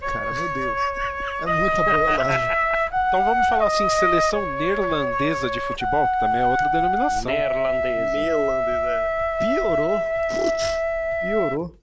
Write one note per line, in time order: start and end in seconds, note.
0.01 1.45 C#5
1.45 2.17 D#5
2.17 2.89 E5
2.90 3.59 F#5
3.59 4.32 D#5
4.32 5.76 C#5
5.77 7.22 F#5
7.26 11.57 E5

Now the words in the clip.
cara, meu Deus. É muita boiolagem. Então vamos falar assim, seleção neerlandesa de futebol, que também é outra denominação. Neerlandesa. Neerlandês, é. Piorou. Putz, piorou.